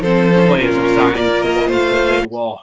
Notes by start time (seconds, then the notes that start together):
0.00 F3 C4 A4 C5
0.33 C#4
0.45 D#4
0.57 A#2 C#4 F4 A#4
1.14 A#3 F4 A#4 D5
1.42 D#5
1.67 A3 C5 F5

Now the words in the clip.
the players have signed the ones that they wore.